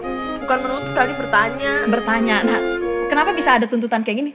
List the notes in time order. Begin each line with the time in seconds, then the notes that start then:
0.00 C4 F4 G#4 D#5
0.24 D#4
0.39 C#4 F5
0.82 C#3
1.58 G#3 D#5
1.80 A#4
1.99 C4 G#4
2.20 F#4
2.40 A3 F4 F5
2.80 A#3 C#5
3.18 F4
3.24 A#4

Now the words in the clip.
bukan menuntut kali bertanya. Bertanya. Nah kenapa bisa ada tuntutan kayak gini?